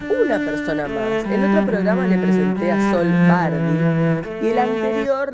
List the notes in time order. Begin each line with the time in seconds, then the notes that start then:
0.00 D4
0.86 A3
1.24 G3
1.71 F#3
2.55 G3
2.98 F3
3.38 E3
4.24 A3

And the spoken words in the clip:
una persona más. El otro programa le presenté a Sol Bardi y el anterior